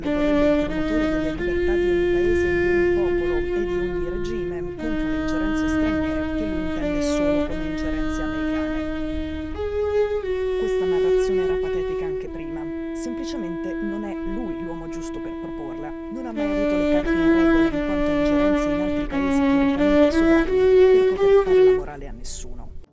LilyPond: \new Staff \with { instrumentName = "viola" } { \time 4/4 \tempo 4 = 88 d'4 dis'4 f'2~ | f'2. dis'4~ | dis'2 d'4 dis'4~ | dis'2 gis'4 fis'4~ |
fis'2 e'2~ | e'1 | d'4 e'4 d'2 | cis'4 d'8 e'8 fis'4 g'8 fis'8 | }